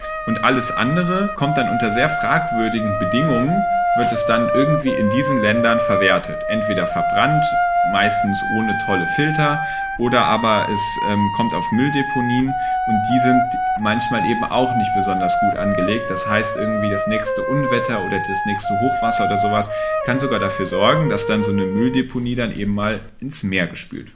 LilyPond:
\new Staff \with { instrumentName = "flute" } { \time 4/4 \tempo 4 = 87 dis''2 f''2 | dis''4 f''4 d''4 c''4 | d''4 dis''4 f''2 | g''2~ g''8 gis''8 ais''4~ |
ais''4 gis''4 fis''4 f''8 fis''8 | gis''4 fis''4 f''8 dis''8 cis''4 | dis''4 c''4 gis''4 f''4~ | f''8 dis''8 cis''4 c''8 ais'4. | }